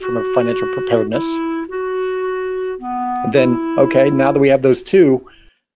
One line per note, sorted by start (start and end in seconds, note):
0.00 1.10 F#4
1.10 1.66 E4
1.68 2.78 F#4
2.78 3.32 B3
3.32 4.45 E4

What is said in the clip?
from a financial preparedness. And then, okay, now that we have those two,